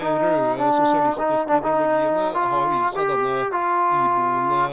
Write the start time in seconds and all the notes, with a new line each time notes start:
0.00 D#4
0.57 D4
1.18 D#4
1.47 D4
1.62 D#4
2.34 F4
2.95 G4
3.52 F4